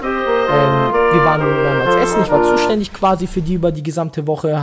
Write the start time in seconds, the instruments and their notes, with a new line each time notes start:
0.00 bassoon C4, trombone G4, clarinet C5, oboe D#5
0.25 bassoon A#3
0.46 bassoon A3, trombone F4
0.91 bassoon A#3, clarinet A#4, oboe D5
1.36 bassoon D#3, trombone G4, oboe C5
1.83 bassoon F3, trombone F4, clarinet A4
2.11 trombone D#4
2.27 bassoon A#2, trombone D4, clarinet F4, oboe A#4